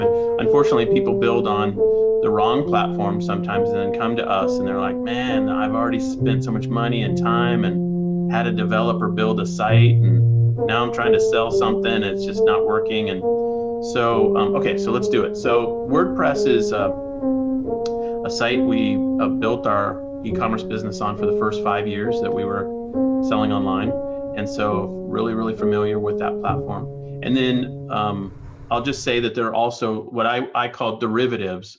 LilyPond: \new Staff \with { instrumentName = "tuba" } { \time 4/4 \tempo 4 = 68 ais8 a8 g4 a4 f4 | ais4 b4 c'4 c4 | f2. ais,4 | ais8 a8 g4 a4 ais4 |
g4 gis8 ais8 c'8 gis8 cis'8 c'8 | ais4 c'4 cis'4 fis4 | gis4 ais4 c'4 cis'4 | fis4 gis4 cis2 | }